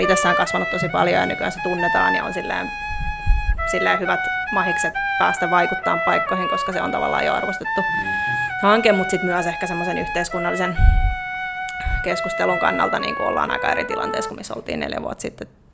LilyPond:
\new Staff \with { instrumentName = "trumpet" } { \time 4/4 \tempo 4 = 134 d''4 e''4 fis''4. gis''8 | a''4 gis''2. | e''4 fis''4 gis''4 g''4 | fis''4 e''4 cis''4 fis''4~ |
fis''4 a''4 gis''4 fis''4~ | fis''4 gis''2 e''4 | fis''2. e''4~ | e''4 cis''4 b'4 a'4 | }